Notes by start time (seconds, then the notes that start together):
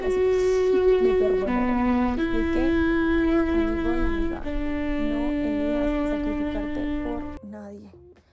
0.00 F#4
1.45 B3
2.17 E4
4.44 D4